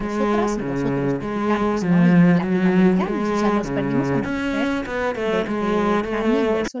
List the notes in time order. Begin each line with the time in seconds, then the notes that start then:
0.00 G#3
0.60 C#3
1.21 G#3
1.82 F3
2.41 F#3
3.06 G#3
3.64 C#3
4.24 C#4
4.85 B3
5.15 A3
5.47 G#3
6.04 A3